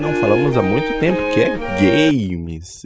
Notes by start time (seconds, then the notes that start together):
0.00 D4 F4 A#4 G#5
0.51 D#4 G5
0.57 D#4
1.05 G#3 C5 G#5
1.57 A#3 A#4 C#5 G5